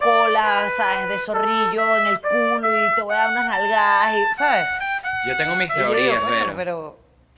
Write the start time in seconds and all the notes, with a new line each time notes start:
0.00 D5
0.43 B4
1.33 A4
1.76 E5
2.23 D5
2.61 E5
3.08 F#5
3.51 A5
4.37 F#5
4.80 G5
5.03 F#5
5.68 E5
5.92 D5
6.09 C#5